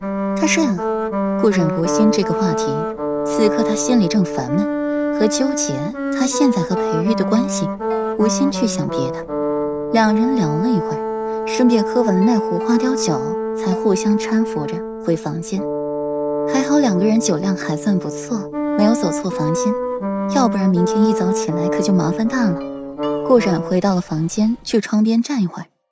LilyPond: \new Staff \with { instrumentName = "bassoon" } { \time 4/4 \tempo 4 = 81 g4 a8 g8 fis8 d8 a4 | d2 d'2 | cis'8 b8 a8 g4 a8 g8 fis8 | e8 d4 a2~ a8~ |
a1~ | a4 d2.~ | d4 d'4 b4 g4 | a4 d4 cis4 d8 e8 | }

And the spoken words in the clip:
他睡了。顾软无心这个话题，此刻他心里正烦闷和纠结，他现在和裴玉的关系，无心去想别的。两人聊了一会儿，顺便喝完了那壶花雕酒，才互相搀扶着回房间。还好两个人酒量还算不错，没有走错房间，要不然明天一早起来可就麻烦大了。顾染回到了房间，去窗边站一会儿，